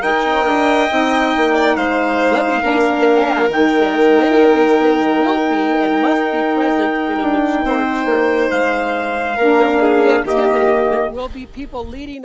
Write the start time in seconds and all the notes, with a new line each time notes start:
0.00 D#4 A#4 D#5 G5
0.45 D4
0.89 C4 D#4
1.36 A#3
1.54 D5
1.76 G#3 C5 F5
2.61 A#3 D4 A#4
3.48 D#3 D#4 G5
5.89 D#4
7.21 D4
7.63 C4 C5
8.05 A#3
8.50 G#3 F5
9.35 A#3 D4 A#4
9.80 G#4
10.22 D#3 A#3 G4 D#5